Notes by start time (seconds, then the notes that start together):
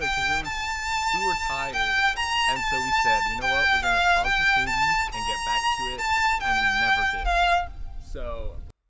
0.00 G5
0.44 A5
1.73 G5
2.16 A#5
2.55 A5
3.41 G5
3.82 F5
4.23 G5
4.66 A5
5.12 A#5
5.97 A5
6.40 G5
7.24 F5